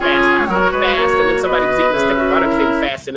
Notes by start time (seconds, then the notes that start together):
0.00 C#4 F4 G#4 C#5
0.48 F#3 F#4 A#4
0.71 G#3 B4
0.95 A#3 C#5
1.44 B3 B4 D#5
1.92 C#4 G#4 E5
2.16 F#4
2.36 E4 A#4